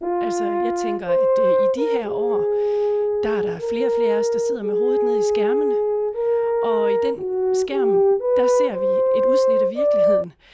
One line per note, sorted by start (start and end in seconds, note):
0.01 1.03 F4
1.05 1.77 C5
1.77 2.02 A#4
2.04 3.58 G#4
3.58 4.60 A#4
4.60 6.14 G#4
6.14 7.17 A#4
7.18 7.69 F#4
7.70 8.20 G4
8.20 8.71 B4
8.72 9.74 C5
9.75 10.24 D5